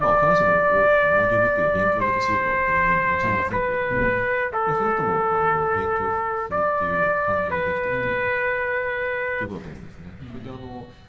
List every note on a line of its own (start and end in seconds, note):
0.00 2.00 D5
2.00 3.50 C5
3.51 4.51 B4
4.52 6.50 A4
6.50 7.50 D5
7.50 9.50 B4